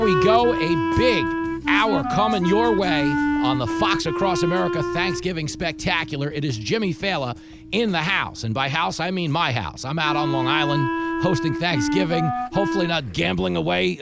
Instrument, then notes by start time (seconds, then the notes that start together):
clarinet
0.00 F#4
0.40 E4
1.61 D4
1.82 C#4
2.02 B3
2.40 E4
2.82 D4
3.62 E4
4.03 F4
5.23 D#4
10.03 E4
11.71 D4
12.08 B3
12.51 E4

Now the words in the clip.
we go. A big hour coming your way on the Fox Across America Thanksgiving Spectacular. It is Jimmy Failla in the house. And by house, I mean my house. I'm out on Long Island hosting Thanksgiving, hopefully not gambling away